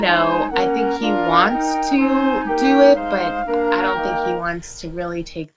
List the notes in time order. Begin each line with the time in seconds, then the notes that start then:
0.00 G#3 D#4 C5 G#5
0.49 A#3 C#4 A#4 F#5
0.99 D4 F4 F5
1.48 D#4 G5
1.96 C4 C5 G#5
2.45 A#3 G4 G5
2.94 G#3 C5 F5
3.44 A#3 D4 A#4
3.92 D#3 A#3 G5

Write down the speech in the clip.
know, I think he wants to do it, but I don't think he wants to really take